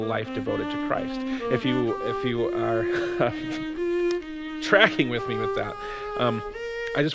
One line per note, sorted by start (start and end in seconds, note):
0.00 0.23 A#3
0.23 0.46 C4
0.46 0.93 D4
0.93 1.39 C4
1.39 1.62 A#3
1.62 1.86 D4
1.87 2.34 G4
2.34 3.27 F4
3.27 3.74 D#4
3.76 4.20 F4
4.20 5.14 D#4
5.17 5.62 G4
5.62 6.54 G#4
6.54 7.01 A#4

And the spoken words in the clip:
life devoted to Christ. If you, if you are tracking with me with that, um, I just